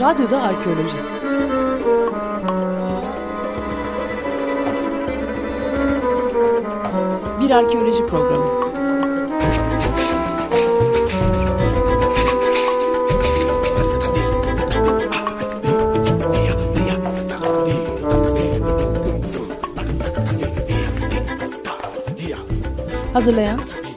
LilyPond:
\new Staff \with { instrumentName = "bassoon" } { \time 4/4 \tempo 4 = 100 gis2 cis'8 c'8 ais8 gis8 | fis4 gis2 cis4~ | cis4. cis'8 b8 ais8 gis8 fis8 | gis8 ais4 b4 cis'4 dis'8~ |
dis'8 e'4 ais4 fis4 b8~ | b1~ | b8 a8 gis4 a4 e4 | fis4 e4 d4 e4 | }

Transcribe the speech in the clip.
Radyoda Arkeoloji Bir arkeoloji programı. Hazırlayan